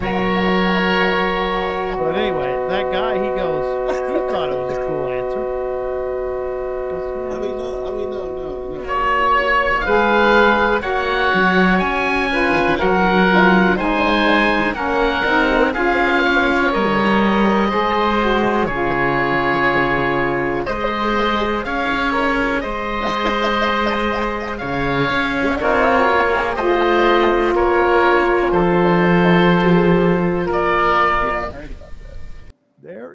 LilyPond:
<<
  \new Staff \with { instrumentName = "oboe" } { \time 4/4 \tempo 4 = 61 cis''2 dis''2~ | dis''1~ | dis''4 cis''4 f''4 fis''4 | gis''4 fis''4 gis''4 fis''4 |
f''4 dis''2 cis''4~ | cis''4 dis''4 f''8 ais'8 dis''4~ | dis''4 f''4 cis''4 dis''4 | cis''4 c''2 d''4 | }
  \new Staff \with { instrumentName = "oboe" } { \time 4/4 ais'2 b'2~ | b'1~ | b'4 cis''4 b'4 cis''4~ | cis''8 b'8 ais'4 c''4 ais'4 |
gis'8 cis''4. c''4 gis'4~ | gis'4 c''4 cis''4 c''4~ | c''4 cis''4 f'4 c''4 | ais'4 a'2 ais'4 | }
  \new Staff \with { instrumentName = "saxophone" } { \time 4/4 fis'1~ | fis'1~ | fis'2 gis'4 fis'4~ | fis'8 f'8 fis'8 f'8 dis'4 cis'8 dis'8 |
f'4 ais'4 gis'8 fis'8 f'4~ | f'4 gis'2.~ | gis'2 ais'4 f'4~ | f'1 | }
  \new Staff \with { instrumentName = "cello" } { \time 4/4 fis2 b2~ | b1~ | b4 ais4 gis4 ais8 fis8 | cis'4 fis4 gis4 ais8 c'8 |
cis'4 g4 gis4 cis4~ | cis4 gis4 cis'4 gis4~ | gis4 cis8 cis'8 c'8 ais8 a4 | ais4 f2 ais4 | }
>>